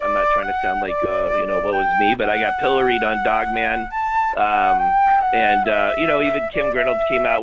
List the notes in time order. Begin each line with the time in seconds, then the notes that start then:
0.00 D5
0.42 F#5
0.87 D5
1.72 G5
2.20 F#5
3.91 A5
4.37 F#5
4.78 G5
5.21 F#5
5.64 E5
6.53 D5
6.75 E5